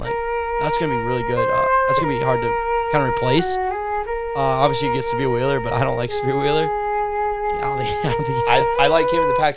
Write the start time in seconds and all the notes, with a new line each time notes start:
0.04 A#4
1.35 C5
2.03 A#4
3.37 F#4
3.70 G#4
4.06 A#4
6.08 G#4
8.08 A#4
8.75 B4